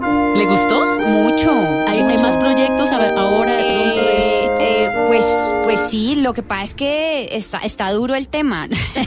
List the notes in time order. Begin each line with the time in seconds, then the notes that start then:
0.00 D4 F4 A#4 F5
0.99 D#4 G5
1.96 C4 C5 G#5
2.92 A#3 G4 G5
3.93 G#3 C5 F5
4.93 A#3 D4 A#4
5.42 G#4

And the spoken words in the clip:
¿Le gustó? Mucho. ¿Hay, más proyectos ahora de pronto de este Eh, tipo? eh, pues, pues sí, lo que pasa es que está, está duro el tema.